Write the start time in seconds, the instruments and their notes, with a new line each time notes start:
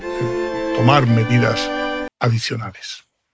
0.00 cello A3, viola F4, violin C5 A5
0.51 viola E4
1.05 cello B3, viola D4, violin D5 G5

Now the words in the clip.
eh, tomar medidas adicionales.